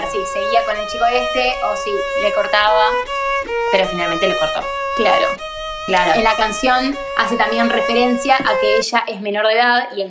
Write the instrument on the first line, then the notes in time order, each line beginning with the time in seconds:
violin
0.00 C#5
0.74 D#5
1.51 C#5
2.67 B4
3.06 C#5
3.47 A#4
3.83 D#5
4.60 C#5
5.37 D#5
6.93 C#5
8.45 C5